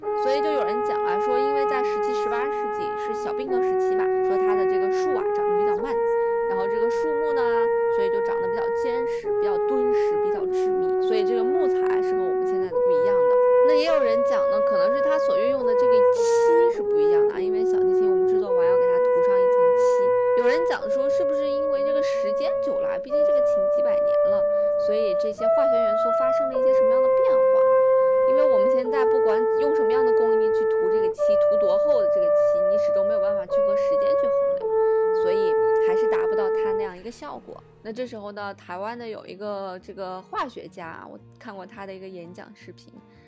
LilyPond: \new Staff \with { instrumentName = "horn" } { \time 4/4 \tempo 4 = 52 gis'2. fis'4~ | fis'8 gis'8 ais'2. | gis'4 fis'2 b'4 | cis''4. b'8 ais'8 gis'8 fis'4 |
b'2 cis''2 | d''2 e''4 c''4~ | c''4 a'2 d''4~ | d''4 cis''4 a'2 | }